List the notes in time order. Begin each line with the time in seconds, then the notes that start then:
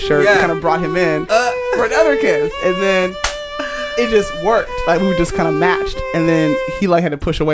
0.00 G4
0.65 F#4
1.28 B4
1.89 A4
2.50 C#5
3.11 D5
4.66 B4
4.96 C5
5.30 G4
5.92 C5